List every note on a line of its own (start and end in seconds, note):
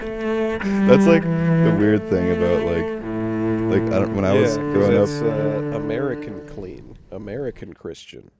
0.00 0.60 A3
0.60 1.20 G3
1.21 1.81 E3
1.81 3.01 A3
3.01 4.17 A2
4.17 6.57 D3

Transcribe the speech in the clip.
That's like the weird thing about like like I don't when I was growing up. uh, American clean, American Christian.